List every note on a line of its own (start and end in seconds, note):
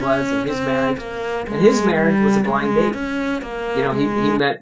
0.00 0.47 C#4
0.47 0.96 C4
0.97 1.46 A#3
1.47 1.95 G#3
1.95 2.44 G3
2.46 2.94 G#3
2.94 3.41 C#4
3.41 3.91 A#3
3.91 4.39 G#3